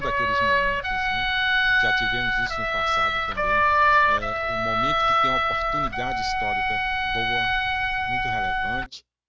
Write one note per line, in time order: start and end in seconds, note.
0.00 0.83 C#5
0.83 2.50 F#5
2.50 3.34 E5
3.36 4.20 D5
4.21 5.90 E5
5.92 8.86 F#5